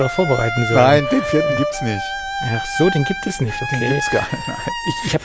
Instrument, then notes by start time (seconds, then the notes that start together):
violin
0.00 F5
0.87 D5
1.72 G5
3.47 G#5
4.29 A#5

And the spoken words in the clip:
darauf vorbereiten sollen. Nein, den vierten gibt's nicht. Ach so, den gibt es nicht. Okay. Den gibt's gar nicht. Nein. Ich, ich habe